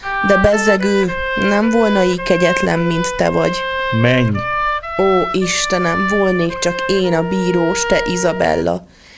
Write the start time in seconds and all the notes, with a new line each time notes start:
0.02 G4
0.51 A4
0.79 B4
1.07 C5
1.61 B4
2.17 C5
2.69 B4
3.24 C5
4.34 D5
4.82 E5
5.40 D5
6.48 C5
7.03 A#4